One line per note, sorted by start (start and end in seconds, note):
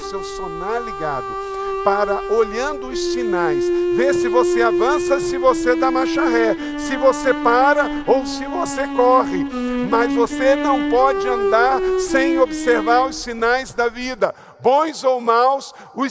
0.00 2.91 G4
2.91 5.47 F4
5.48 6.58 E4
6.58 8.04 D4
8.05 9.51 C#4
9.51 9.87 B3
9.88 10.25 C#4
10.30 10.97 D4
10.97 11.69 G4
11.69 12.06 F#4
12.08 12.45 E4
12.45 13.18 D#4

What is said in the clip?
seu sonar ligado, para, olhando os sinais, ver se você avança, se você dá marcha ré, se você para ou se você corre. Mas você não pode andar sem observar os sinais da vida bons ou maus, os